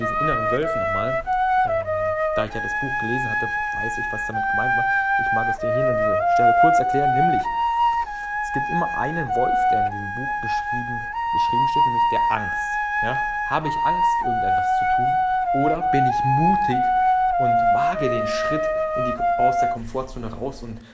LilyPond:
\new Staff \with { instrumentName = "flute" } { \time 4/4 \tempo 4 = 97 dis''4 e''4 fis''8. e''16 dis''4 | gis''2. g''4~ | g''4 dis''4 f''4 fis''4 | ais''4 gis''2 fis''4 |
gis''2 ais''2 | gis''2 ais''4 fis''4~ | fis''4 f''8 fis''8 gis''4 fis''4 | f''4 dis''2 f''4 | }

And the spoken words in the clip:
diesen inneren Wölfen nochmal. Ähm, da ich ja das Buch gelesen hatte, weiß ich, was damit gemeint war. Ich mag es dir hier an dieser Stelle kurz erklären, nämlich es gibt immer einen Wolf, der in diesem Buch geschrieben, beschrieben steht, nämlich der Angst. Ja? Habe ich Angst, irgendetwas zu tun? Oder bin ich mutig und wage den Schritt in die, aus der Komfortzone raus und